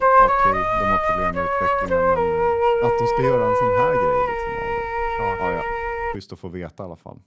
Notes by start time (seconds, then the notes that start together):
0.00 C5
0.27 C#5
0.53 D#5
1.33 C#5
1.89 C5
2.15 A#4
3.21 B4
4.26 A#4